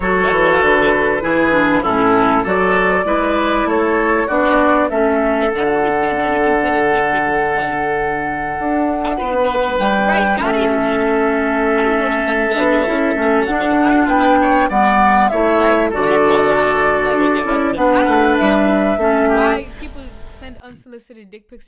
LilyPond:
<<
  \new Staff \with { instrumentName = "flute" } { \time 4/4 \tempo 4 = 98 cis''4 b'2 a'4 | d''2 cis''4 d''4 | e''4 fis''2.~ | fis''1 |
g''4 e''2.~ | e''2 fis''4 g''4 | fis''4 e''4 d''2~ | d''4 fis''4 e''2 | }
  \new Staff \with { instrumentName = "oboe" } { \time 4/4 a'2 gis'4 e'4 | a'4 b'4 a'4 fis'4 | a'1~ | a'2. b'4~ |
b'4 a'2.~ | a'2. b'8 cis''8 | d''4 cis''4 a'2~ | a'4 b'2 a'8 g'8 | }
  \new Staff \with { instrumentName = "clarinet" } { \time 4/4 fis'2 e'8 d'8 cis'4 | fis'4 e'2 d'4 | cis'4 d'2.~ | d'1~ |
d'4 cis'2.~ | cis'8 d'8 e'8 cis'8 d'2 | b4 e'4 fis'2~ | fis'8 e'8 d'2 cis'4 | }
  \new Staff \with { instrumentName = "bassoon" } { \time 4/4 fis8 e8 d4 e4 a,4 | fis4 gis4 a4 b4 | a4 d2.~ | d2 d'4 b4 |
g4 a2.~ | a8 b8 cis'8 a8 d'4 b4 | g4 a4 d2 | d'8 cis'8 b8 a8 g4 a4 | }
>>